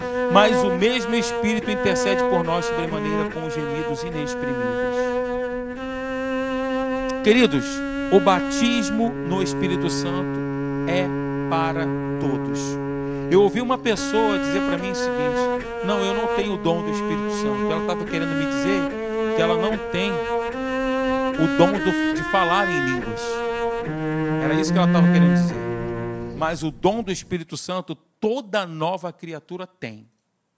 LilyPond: \new Staff \with { instrumentName = "cello" } { \time 4/4 \tempo 4 = 73 b4 ais4 b4 ais8 gis8 | ais4 b2 c'4~ | c'4 cis'2 cis4~ | cis1~ |
cis4 cis'4 b4 ais4 | gis2 cis'4 a4 | ais4 c'4 cis'8 dis'8 f'4 | ais4 dis4 f4 ais,4 | }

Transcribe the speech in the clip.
mas o mesmo Espírito intercede por nós sobremaneira com gemidos inexprimíveis. Queridos, O batismo no Espírito Santo é para todos. Eu ouvi uma pessoa dizer para mim o seguinte: não, eu não tenho o dom do Espírito Santo. Ela estava querendo me dizer que ela não tem o dom do, de falar em línguas. Era isso que ela estava querendo dizer. Mas o dom do Espírito Santo, toda nova criatura tem.